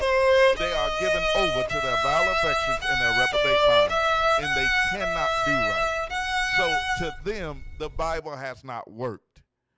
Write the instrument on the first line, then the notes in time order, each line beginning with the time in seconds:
violin
0.00 C5
0.56 D#5
1.69 E5
2.81 F#5
3.33 D5
3.89 E5
4.42 F#5
5.00 E5
6.09 F#5